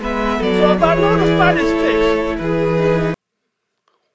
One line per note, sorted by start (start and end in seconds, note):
0.00 0.39 G#3
0.00 0.79 B3
0.00 0.38 B4
0.00 0.42 E5
0.38 0.80 F#3
0.38 0.77 A4
0.38 0.79 D5
0.79 1.59 E3
0.79 2.76 E4
0.79 1.58 G#4
0.79 1.18 C#5
1.18 1.57 D5
1.57 2.39 A3
1.57 2.37 A4
1.57 2.36 C#5
2.37 3.14 E3
2.37 3.14 G#4
2.37 3.14 B4
2.76 3.14 D#4